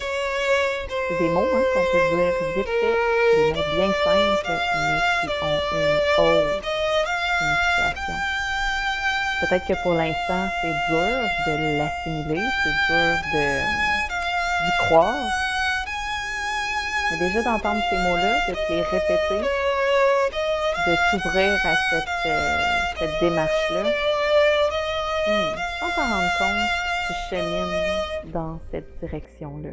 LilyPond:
\new Staff \with { instrumentName = "violin" } { \time 4/4 \tempo 4 = 68 cis''4 c''2 ais'4 | d''4 f''4 d''4. dis''8 | f''4 g''2 f''4~ | f''2 g''4 gis''4 |
f''4 fis''4 gis''2 | f''4 dis''4 cis''4 dis''8 f''8 | fis''4 f''4 dis''4 d''4 | dis''4 f''2 dis''4 | }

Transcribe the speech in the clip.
C'est des mots hein, qu'on peut dire vite fait, des mots bien simples, mais qui ont une haute signification. Peut-être que pour l'instant, c'est dur de l'assimiler, c'est dur d'y croire, mais déjà d'entendre ces mots-là, de te les répéter, de t'ouvrir à cette, euh, cette démarche-là, hmm, sans t'en rendre compte, tu chemines dans cette direction-là.